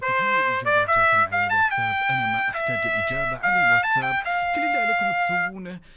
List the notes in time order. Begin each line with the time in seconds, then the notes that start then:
0.01 C5
0.65 D5
0.87 E5
1.31 F5
1.49 A5
1.70 G5
2.53 E5
3.42 F5
3.83 A5
4.02 G5
4.24 F5